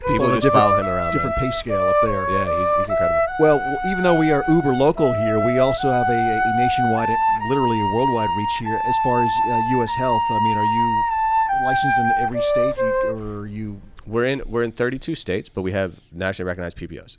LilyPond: \new Staff \with { instrumentName = "flute" } { \time 4/4 \tempo 4 = 146 b'8 cis''8 d''4 e''2 | d''4 cis''4 d''4 e''4 | fis''1 | e''2 fis''2~ |
fis''4 a''4 ais''2~ | ais''4 a''2. | ais''2. a''4 | g''2 d''4 c''4 | }